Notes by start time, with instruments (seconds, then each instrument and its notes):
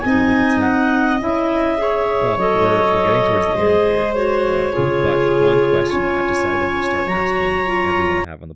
0.00 tuba C4, clarinet D#4 G#5, viola D#5
0.60 clarinet F#5
1.20 tuba C#4, clarinet E4 E5
1.77 clarinet G#4, viola C#5
2.36 tuba F#3, clarinet A4 D#5
3.55 tuba G#3, clarinet G#4, viola C5
4.13 clarinet F#4 C#5
4.72 tuba C#3, clarinet F4, viola G#4
5.89 tuba C#4, viola C#5, clarinet G#5
7.06 tuba F#3, clarinet F#4 A#5
7.65 clarinet F4